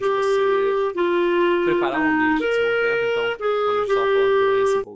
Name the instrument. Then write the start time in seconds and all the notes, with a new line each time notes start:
clarinet
0.00 G4
0.94 F4
1.91 D#4
2.40 A#4
3.39 G#4
3.87 G4